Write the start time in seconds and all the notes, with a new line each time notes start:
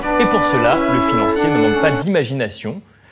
0.00 B3 D4 B4 D5
0.69 C#4 E4 E5
1.03 A4
1.35 D4 F#5
1.71 C#4